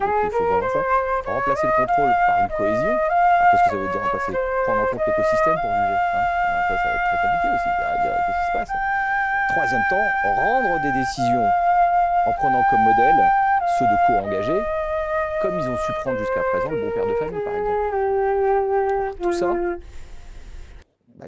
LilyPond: \new Staff \with { instrumentName = "flute" } { \time 4/4 \tempo 4 = 97 gis'8 ais'8 c''4 cis''8 dis''8 f''4 | dis''4 f''4 cis''4 c''4 | dis''4 f''2.~ | f''2 g''2~ |
g''2 f''2 | g''2 f''4 dis''4~ | dis''2 c''4 ais'4 | gis'4 g'2 f'4 | }